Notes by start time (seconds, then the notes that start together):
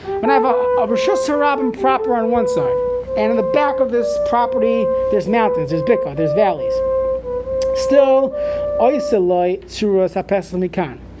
0.03 G4
0.23 A4
0.45 B4
0.87 C5
1.31 B4
1.53 A4
1.77 G4
1.96 A4
2.18 B4
3.05 C5
3.94 D5
4.38 C5
5.24 B4
5.68 C5
6.14 D5
6.56 C5
7.22 B4
7.43 C5
8.31 D5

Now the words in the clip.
when I have a, a rishus harabim proper on one side, and in the back of this property there's mountains, there's bika, there's valleys. Still, oiseloi tzuras hapesach mikan.